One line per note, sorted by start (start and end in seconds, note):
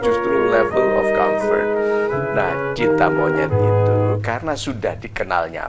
0.00 0.34 A#3
0.00 0.71 F4
0.00 0.70 A#4
0.00 0.70 C#5
0.34 0.69 G#3
0.70 1.40 G3
0.70 2.10 D#4
0.70 1.40 A#4
0.70 1.39 D#5
1.39 2.09 G#3
1.39 2.79 G#4
1.39 1.74 B4
1.75 2.08 A#4
2.08 2.77 C#3
2.08 2.45 E4
2.08 2.78 B4
2.48 2.76 C#4
2.76 3.47 D#3
2.76 3.11 A#3
2.76 3.51 G4
2.76 3.50 A#4
3.15 3.32 B3
3.33 3.48 C#4
3.48 4.20 G#2
3.48 4.18 B3
3.48 4.21 D#4
3.48 4.19 G#4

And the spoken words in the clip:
justru level of comfort. Nah, cinta monyet itu karena sudah dikenalnya